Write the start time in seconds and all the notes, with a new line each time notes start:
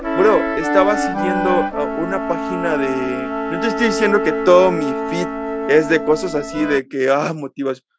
0.00 C#4 E4 A4 E5
0.59 D4 F#5
0.87 C#4
1.12 G3 D4 B4 G5
1.71 A3 C#4 A4 E5
6.52 G#3 B4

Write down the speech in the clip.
Bro, estaba siguiendo una página de, no te estoy diciendo que todo mi feed es de cosas así de que, ah, motivas.